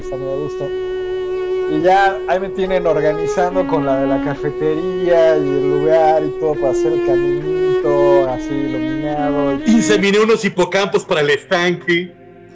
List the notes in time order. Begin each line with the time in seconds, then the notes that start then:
0.00 F#4
2.65 G#4
3.50 C#4
4.35 F#4
6.53 F4
7.42 F#4
7.83 F4
8.29 D#4
9.16 C#4
9.59 D#4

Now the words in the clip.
está muy a gusto. Y ya ahí me tienen organizando con la de la cafetería y el lugar y todo para hacer el caminito así iluminado. Y Inseminé unos hipocampos para el estanque.